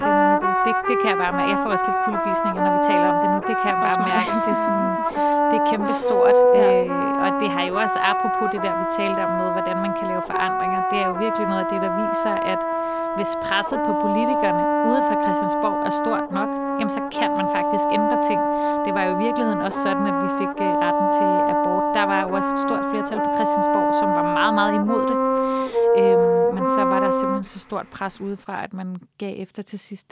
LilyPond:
\new Staff \with { instrumentName = "trombone" } { \time 4/4 \tempo 4 = 70 d'8 fis'8 g'8 cis'8 fis'8 e'8 d'4 | fis'4 e'4 d'8. cis'16 b4 | cis'4 fis'4 e'2 | fis'4 e'2. |
d'2. cis'4 | d'2. cis'4 | d'2 cis'4 d'4~ | d'4 c'4 ais4 c'4 | }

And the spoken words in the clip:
Det er nemlig det. det. Det kan jeg bare mærke. Jeg får også lidt kuldegysninger, når vi taler om det nu. Det kan jeg bare mig. mærke. Det er, sådan, det er kæmpe stort. Ja. Øh, og det har jo også, apropos det der, vi talte om med, hvordan man kan lave forandringer, det er jo virkelig noget af det, der viser, at hvis presset på politikerne ude fra Christiansborg er stort nok, jamen så kan man faktisk ændre ting. Det var jo i virkeligheden også sådan, at vi fik øh, retten til abort. Der var jo også et stort flertal på Christiansborg, som var meget, meget imod det. Øhm, men så var der simpelthen så stort pres udefra, at man gav efter til sidst